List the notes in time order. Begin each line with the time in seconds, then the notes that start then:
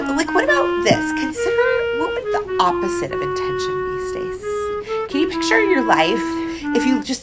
0.00 C#4
0.24 D#4
0.46 F4
0.89 D#4
1.34 A#4
2.21 G#4
2.44 F#4
2.65 F4
3.07 F#4
4.39 G#4
4.85 A4
5.10 F#4
5.30 E4
6.59 D4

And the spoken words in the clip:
like. What about this? Consider what would the opposite of intention be, Stace? Can you picture your life if you just